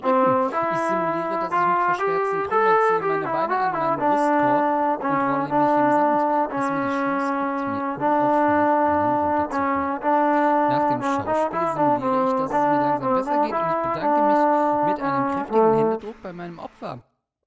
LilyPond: \new Staff \with { instrumentName = "trombone" } { \time 4/4 \tempo 4 = 120 c'4 e'2 f'4 | g'4 a'4 g'8 e'8 fis'8 e'8 | d'2 cis'4 d'4~ | d'4 cis'2. |
d'2. cis'4 | d'2 cis'8 dis'8 e'8 d'8 | c'4 d'4 c'8 d'8 e'4 | d'2 cis'4 a4 | }